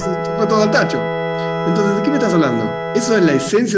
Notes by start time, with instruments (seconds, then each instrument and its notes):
0.00 cello E3, horn G#4 B4, clarinet E5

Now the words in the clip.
fue todo al tacho. Entonces, ¿de qué me estás hablando? ¿Eso es la esencia